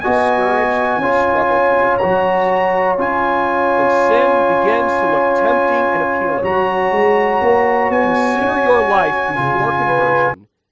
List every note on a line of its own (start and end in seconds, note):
0.00 0.98 B3
0.00 1.02 F#4
0.00 1.00 D#5
0.00 1.97 G#5
0.98 1.96 C#4
0.98 2.00 F4
0.98 9.86 C#5
1.97 2.97 F#3
1.97 2.97 F#4
1.97 2.95 A#5
2.97 6.42 C#4
2.97 6.42 F4
2.97 6.43 G#5
6.42 6.91 F#3
6.42 9.35 F#4
6.42 7.91 A#5
6.91 7.40 G#3
7.41 7.89 A#3
7.89 8.38 B3
7.89 10.34 G#5
8.40 9.38 C#4
9.35 10.34 C#3
9.35 10.34 F4
9.86 10.34 B4